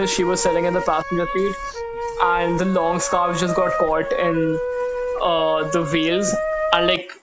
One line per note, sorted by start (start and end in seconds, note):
0.00 0.85 A#4
0.85 1.72 C#5
1.74 2.61 A#4
2.62 3.46 C#5
3.46 3.89 D#5
3.92 4.33 C#5
4.33 5.20 B4
5.23 6.09 C#5
6.09 6.96 D#5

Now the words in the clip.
is she was sitting in the passenger seat, and the long scarf just got caught in uh, the wheels, and like